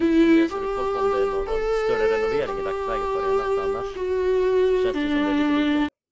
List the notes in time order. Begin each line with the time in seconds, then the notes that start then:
0.00 E4
0.50 G4
1.46 A4
2.46 G4
3.96 F#4
4.94 D4